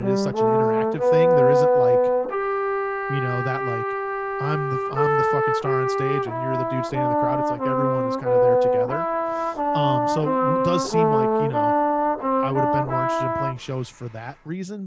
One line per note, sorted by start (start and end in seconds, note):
0.00 0.32 G3
0.32 0.97 A3
0.97 2.28 B3
2.30 4.93 G4
4.95 5.61 A4
5.63 6.27 G4
6.27 6.93 E4
6.93 7.57 D4
7.57 8.22 C4
8.22 8.88 B3
8.90 9.56 E4
9.56 10.22 D4
10.22 10.88 C4
10.91 11.52 A3
11.52 12.18 D4
12.21 12.53 C4
12.53 12.86 D4
12.89 13.55 E4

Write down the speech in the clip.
it is such an interactive thing. There isn't like you know that like i'm the i'm the fucking star on stage and you're the dude standing in the crowd it's like everyone is kind of there together um so does seem like you know i would have been more interested in playing shows for that reason